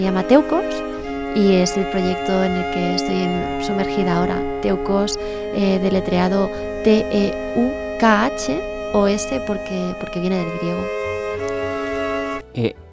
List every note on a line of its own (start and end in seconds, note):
0.00 1.05 C4
0.00 1.03 D#4
0.00 10.35 G#4
0.00 1.02 D#5
1.02 5.17 C#4
1.02 3.11 C#4
1.02 5.16 F5
3.11 5.17 C#3
5.16 11.37 G#3
5.16 10.34 C4
5.16 11.37 D#5
10.34 12.41 G#4
10.34 11.38 C5
11.37 12.40 C#4
11.37 12.41 C#5
11.37 12.41 E5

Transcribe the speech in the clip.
llama Teucos y es el proyecto en el que estoy sumergida ahora. Teucos, eh, deletreado T-E-U-K-H-O-S porque, porque viene del griego. Eh,